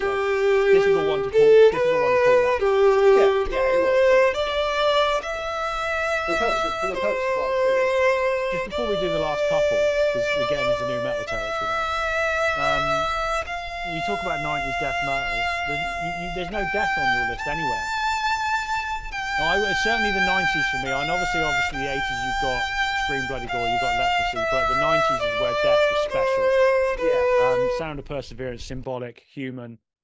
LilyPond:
\new Staff \with { instrumentName = "violin" } { \time 4/4 \tempo 4 = 69 g'4. a'8 b'4 g'4 | c''4 d''4 e''2 | c''2 d''2~ | d''4 e''2~ e''8 f''8~ |
f''2. g''4 | a''2 g''2 | f''4 g''2 f''4 | e''4 d''4 c''4 b'4 | }